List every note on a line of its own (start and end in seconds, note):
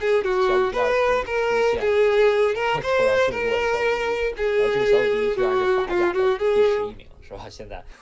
0.00 0.24 G#4
0.24 0.73 F#4
0.73 1.24 B4
1.26 1.77 A#4
1.80 2.55 G#4
2.55 2.80 A#4
2.83 3.31 C5
3.31 4.33 A#4
4.37 5.36 G#4
5.36 5.87 F#4
5.89 6.14 F4
6.14 6.38 F#4
6.38 6.90 G#4